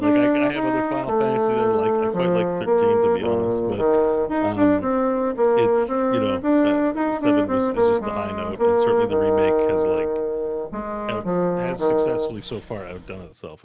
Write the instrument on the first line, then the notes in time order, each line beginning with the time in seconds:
bassoon
0.00 D4
0.54 D#4
1.07 A3
2.13 F3
2.65 A#3
3.20 A#2
3.77 D#3
4.28 D#4
4.55 D4
4.81 C4
5.36 A#3
5.87 C4
6.42 D4
6.94 D#4
7.21 D4
7.47 C4
7.75 A#3
8.00 G#3
8.58 A#3
9.08 D#3
10.71 G#3
11.24 F3
11.78 D#3